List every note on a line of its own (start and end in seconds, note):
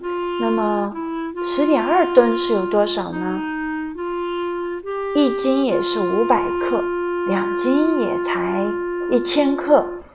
0.00 0.87 F4
0.91 1.33 E4
1.33 3.07 F4
3.08 3.94 D#4
3.94 4.81 F4
4.83 5.67 G4
5.67 10.02 F4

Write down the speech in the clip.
那么十点二吨是有多少呢？一斤也是五百克，两斤也才一千克，